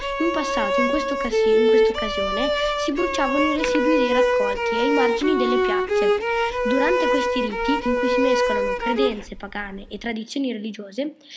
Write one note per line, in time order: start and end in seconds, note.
0.00 1.30 C#5
1.30 1.94 A4
1.94 2.92 D5
2.96 3.58 C#5
3.58 4.55 B4
4.55 5.20 A#4
5.22 5.87 F#4
5.88 6.20 G#4
6.20 6.51 A#4
6.51 7.49 B4
7.51 7.81 A#4
7.81 8.79 B4
8.79 8.95 A#4
8.95 9.11 G#4